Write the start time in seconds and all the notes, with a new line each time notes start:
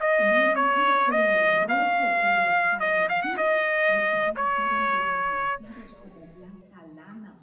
0.00 D#5
0.55 C#5
1.10 D#5
1.68 F5
2.80 D#5
3.09 F5
3.22 F#5
3.37 D#5
4.36 C#5